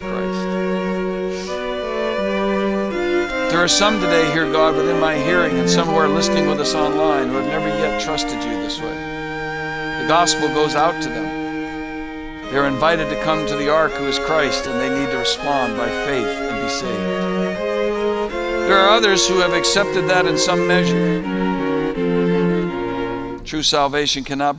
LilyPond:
<<
  \new Staff \with { instrumentName = "violin" } { \time 4/4 \tempo 4 = 82 cis''2 d''2 | f''4 g''8 f''8 dis''2 | d''4 dis''4 f''2 | g''1~ |
g''4 dis''2 f''4 | fis''4 gis''8 fis''8 f''4 dis''4~ | dis''4 f''4 cis''4 c''4~ | c''4 ais'4 a'4 ais'4 | }
  \new Staff \with { instrumentName = "violin" } { \time 4/4 ais'2 b'2~ | b'8 c''8 d''4 g'4 c''8 a'8 | b'4 g'4 c''4 ais'4~ | ais'1~ |
ais'4 c''2 cis''4~ | cis''4 dis''4. cis''4. | c''8 ais'8 c''4 ais'2 | a'4 ais'8 fis'8 f'2 | }
  \new Staff \with { instrumentName = "viola" } { \time 4/4 fis'2. g'4 | f'8 dis'8 d'4 dis'8 d'8 c'4 | g'8 f'8 dis'2 d'4 | dis'1~ |
dis'2 gis'2 | ais'4 gis'2 ais'4 | gis'4 f'2 fis'4 | f'8 dis'8 cis'4 c'8 cis'16 dis'16 cis'4 | }
  \new Staff \with { instrumentName = "cello" } { \time 4/4 fis2 b8 a8 g4 | d'8 c'8 b4 c'4 a8 f8 | g4 c'8 ais8 gis4 ais4 | dis1~ |
dis4 gis2 cis'8 c'8 | ais4 c'4 cis'4 fis4 | gis4 a4 ais4 dis4 | f4 fis8 dis8 f4 ais,4 | }
>>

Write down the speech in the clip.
Christ. But there are some today here, God, within my hearing, and some who are listening with us online who have never yet trusted you this way. The gospel goes out to them. They're invited to come to the ark, who is Christ, and they need to respond by faith and be saved. There are others who have accepted that in some measure. True salvation cannot